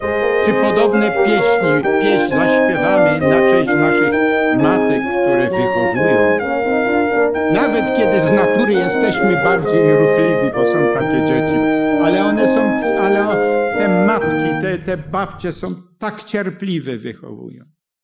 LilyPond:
<<
  \new Staff \with { instrumentName = "trumpet" } { \time 4/4 \tempo 4 = 131 dis''2 f''2 | g''4 gis''4 g''8 f''8 dis''4 | f''4 g''4 gis''2 | ais''4 gis''4 f''2 |
g''2 gis''4 fis''4 | f''4 dis''2 d''4 | g''2. gis''4 | g''4 f''2 g''4 | }
  \new Staff \with { instrumentName = "horn" } { \time 4/4 c''2~ c''8 ais'16 gis'16 cis''8 c''8 | ais'4 c''4 d''4 c''4 | ais'2 gis'4 cis''4~ | cis''4 c''4 ais'2~ |
ais'4 c''2 ais'4 | gis'8 ais'8 c''2 ais'4~ | ais'2. c''4 | g'4 c''4 ais'2 | }
  \new Staff \with { instrumentName = "horn" } { \time 4/4 gis'2~ gis'8 g'16 f'16 ais'8 gis'8 | g'8 f'8 dis'4 d'4 g'4 | f'4 dis'2 f'4 | fis'8 f'8 dis'4 cis'8 dis'8 f'8 d'8 |
dis'2. cis'8 dis'8 | f'8 g'8 gis'2 f'4 | dis'1~ | dis'2 d'4 ais4 | }
  \new Staff \with { instrumentName = "tuba" } { \time 4/4 gis8 ais8 c'8 gis8 cis'4 ais4 | dis'8 d'8 c'4 b4 c'4 | d'4 dis'4 c'4 cis'4 | fis4 gis4 ais8 c'8 d'8 ais8 |
dis'8 d'8 c'8 ais8 gis4 ais8 c'8 | cis'4 gis2 ais4 | dis4 dis'4 d'4 c'4 | ais4 gis4 ais4 dis4 | }
>>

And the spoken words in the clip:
Czy podobne pieśni, pieśń zaśpiewamy na cześć naszych matek, które wychowują nawet kiedy z natury jesteśmy bardziej ruchliwi, bo są takie dzieci, ale one są, ale te matki, te, te babcie są tak cierpliwe, wychowują.